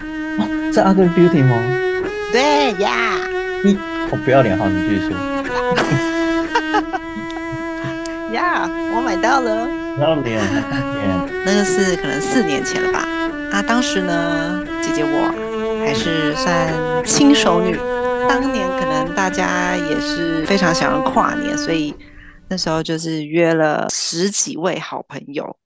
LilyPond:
\new Staff \with { instrumentName = "cello" } { \time 4/4 \tempo 4 = 88 dis'4. e'8 fis'4 gis'4 | fis'4. e'8 dis'4. cis'8 | b8 e'4 dis'8 e'2~ | e'2.~ e'8 cis'8~ |
cis'8 fis'4 g'4 fis'8 e'8 d'8~ | d'4. e'4 a4 d'8 | c'8 b8 a4 b4 c'4 | d'2 c'4 d'4 | }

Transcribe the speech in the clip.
哦是《Ugly Beauty》吗？对呀，你好不要脸，好，你继续说。呀，我买到了。不要脸。那个是可能四年前了吧？啊，当时呢，姐姐我啊还嗯是算新手女，当年可能大家也是非常喜欢跨年，所以那时候就是约了十几位好朋友。